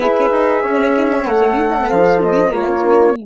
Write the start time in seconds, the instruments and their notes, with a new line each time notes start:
0.00 bassoon E4, horn G#4 B4, flute E5
0.31 bassoon D#4
0.62 bassoon C#4, horn C#5
1.25 bassoon A3, horn A4, flute F#5
1.89 bassoon F3, horn C5, flute F5
2.22 flute D#5
2.50 bassoon A#3, horn F4 A#4, flute C#5